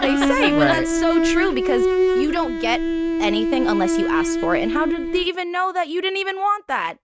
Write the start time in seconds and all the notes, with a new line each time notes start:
0.00 C#4
0.36 D4
0.74 E4
1.50 F#4
2.26 E4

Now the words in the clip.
they say. But Right. that's so true because you don't get anything unless you ask for it. And how did they even know that you didn't even want that?